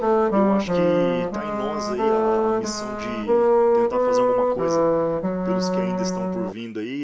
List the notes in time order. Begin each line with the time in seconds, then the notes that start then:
0.00 A3
0.30 G3
0.67 F3
1.31 G#3
1.97 A3
2.61 G#3
3.26 A#3
3.90 B3
4.57 E3
5.21 F#3